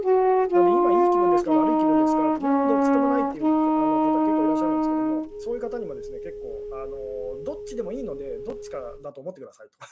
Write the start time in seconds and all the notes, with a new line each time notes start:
0.00 F#4
0.47 F4
1.43 D#4
2.37 C#4
3.36 D#4
5.25 G#4